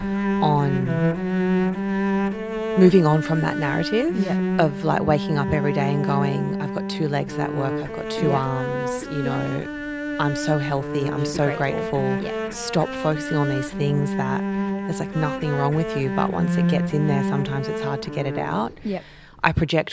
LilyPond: \new Staff \with { instrumentName = "cello" } { \time 4/4 \tempo 4 = 103 g4 fis8 e8 fis4 g4 | a4 d'2 fis4 | g1~ | g8 d4 a4 b4 cis'8~ |
cis'8 d'2 d4 ais8 | a8 g8 a8 ais8 c'8 d'4 g8~ | g2 c'8 b8 a8 g8 | f4 g4 a4 d4 | }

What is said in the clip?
on moving on from that narrative Yeah. of like waking up every day and going, I've got two legs that work, I've got two arms, you know, I'm so healthy, I'm Should so grateful. grateful. Stop focusing on these things that there's like nothing wrong with you, but once it gets in there, sometimes it's hard to get it out. Yep. I project